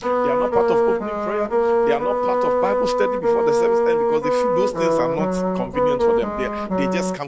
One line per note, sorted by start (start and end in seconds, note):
0.01 0.50 B3
0.50 0.99 A#3
0.99 1.49 G#3
1.49 1.97 A#3
1.97 3.21 B3
3.22 4.20 A#3
4.20 4.70 B3
4.74 5.17 E3
5.17 5.66 F#3
5.73 5.98 B3
5.98 6.21 A#3
6.21 6.68 G#3
6.68 7.17 F#3